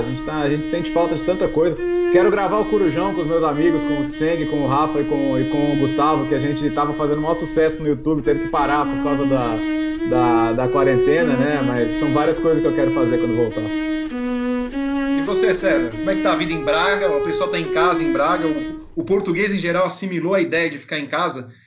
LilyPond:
\new Staff \with { instrumentName = "viola" } { \time 4/4 \tempo 4 = 102 dis'2. f'4 | dis'2 d'4 dis'4~ | dis'1~ | dis'2 e'8 dis'8 cis'4 |
dis'4 e'4 fis'4 b8 cis'8 | dis'4 e'2 dis'4 | b4 cis'4 fis'8 e'8 dis'4 | gis'2 fis'8 e'8 dis'4 | }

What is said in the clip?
A gente, tá, a gente sente falta de tanta coisa. Quero gravar o Corujão com os meus amigos, com o Tseng, com o Rafa e com, e com o Gustavo, que a gente estava fazendo o maior sucesso no YouTube, teve que parar por causa da, da, da quarentena, né? Mas são várias coisas que eu quero fazer quando voltar. E você, César, como é que tá a vida em Braga? O pessoal está em casa em Braga, o, o, português em geral assimilou a ideia de ficar em casa.